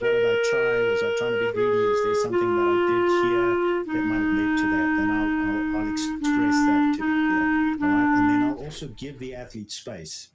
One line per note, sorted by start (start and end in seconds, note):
0.00 1.54 A#4
1.54 2.29 G#4
2.29 3.85 F4
3.85 6.18 D#4
6.19 6.97 D4
6.97 7.75 D#4
7.77 8.55 D4